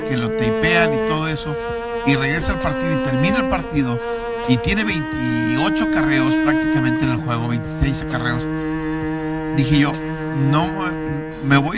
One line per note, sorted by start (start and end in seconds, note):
0.00 1.16 A3
1.16 2.36 A#3
2.41 3.59 C4
3.59 4.79 A#3
4.79 7.17 D#4
7.17 11.67 D#3